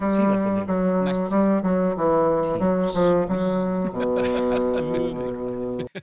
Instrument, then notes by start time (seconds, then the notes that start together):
bassoon
0.00 G3
0.67 F#3
1.30 G3
1.62 F#3
1.96 E3
2.59 F#3
2.93 F3
3.28 F#3
3.91 B2